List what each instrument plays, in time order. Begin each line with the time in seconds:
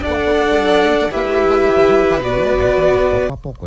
0.00 cello D4, viola A4, violin D5 F#5
1.11 cello E4, viola G4, violin B4 E5
2.20 cello B3, viola F#4, violin D5